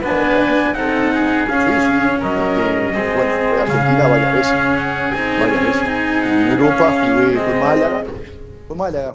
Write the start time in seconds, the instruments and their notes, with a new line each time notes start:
0.00 double bass B3, cello D4, oboe B4, trumpet G#5
0.73 double bass C4, cello D#4, oboe A4, trumpet F#5
1.14 oboe G#4
1.48 double bass C#4, cello C#4, trumpet F5
2.19 double bass F#3, oboe A#4, trumpet D#5
2.93 double bass G#3, cello C4, oboe G#4
3.67 double bass C#3, cello C#4, trumpet F5
4.38 double bass C#4
4.76 trumpet F#5
5.12 double bass C4, cello D#4, trumpet G#5
5.49 cello C#4
5.86 cello D#4
6.21 trumpet F#5
6.60 double bass C#4, cello C#4, trumpet F5
7.33 double bass G#3, cello C4, trumpet D#5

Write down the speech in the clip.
a jugar contra Messi en algún momento o no? Sí, sí. Este, bueno, jugué a Argentina varias veces. Varias veces. Y en Europa jugué con Málaga. Con Málaga